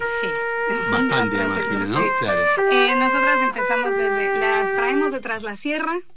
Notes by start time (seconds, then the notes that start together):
0.00 A#4
1.94 C5
2.27 D5
2.57 G4
2.87 C5
3.57 B4
3.85 G4